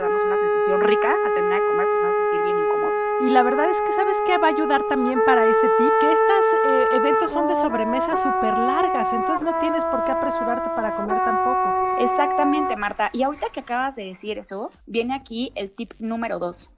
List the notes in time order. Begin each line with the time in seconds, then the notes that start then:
0.00 G#4
5.14 A4
7.29 D4
7.68 E4
8.12 F#4
9.41 E4
11.08 F#4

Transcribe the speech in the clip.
darnos una sensación rica, al terminar de comer, pues nos hace sentir bien incómodos. Y la verdad es que sabes que va a ayudar también para ese tip, que estos eh, eventos son de sobremesa súper largas, entonces no tienes por qué apresurarte para comer tampoco. Exactamente, Marta. Y ahorita que acabas de decir eso, viene aquí el tip número dos.